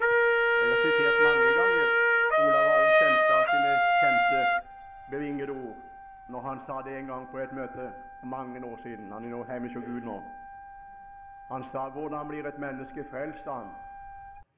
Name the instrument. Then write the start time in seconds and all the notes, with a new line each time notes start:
trumpet
0.00 A#4
2.30 D#5
3.46 F5
4.61 G5